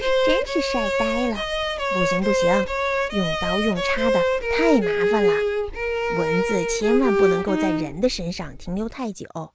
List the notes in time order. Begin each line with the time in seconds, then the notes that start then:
0.00 C5
0.46 C#5
1.35 D#5
1.78 C#5
2.22 C5
2.66 C#5
3.09 D#5
3.75 C#5
3.96 C5
4.41 A#4
4.81 G#4
5.74 A#4
6.81 G#4
7.02 G4
7.46 D#4